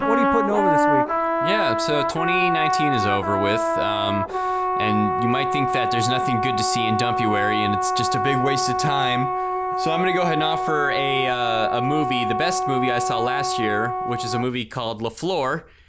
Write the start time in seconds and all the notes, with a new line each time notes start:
0.00 C#4
0.56 D4
1.08 E4
2.15 F#4
3.21 E4
4.29 F#4